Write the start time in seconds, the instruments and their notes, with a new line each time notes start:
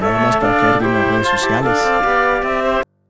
0.00 cello A3, trombone A4, oboe C#5, clarinet E5
0.40 cello D4, oboe D5, clarinet F5
0.79 cello E4, trombone G4, oboe C5, clarinet G5
1.22 trombone F4, cello F4, clarinet A5
1.41 cello E4, trombone G4
1.61 cello D4, trombone A4, oboe D5, clarinet F5
1.83 cello C4
2.02 cello B3, trombone G4
2.42 cello C4, clarinet E5
2.64 oboe C5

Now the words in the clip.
nada más para caer bien en las redes sociales.